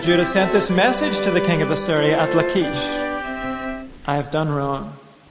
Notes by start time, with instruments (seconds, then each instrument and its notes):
0.00 cello C4, viola E4, violin E5
0.06 oboe G4
0.34 viola F#4, oboe A4
0.68 cello G3, viola G4, oboe B4, violin D5
1.94 cello A3, viola E4, oboe A4, violin C5
2.25 viola F4
2.58 cello B3, viola D4, oboe G4, violin D5
3.21 cello C4, viola C4, violin E5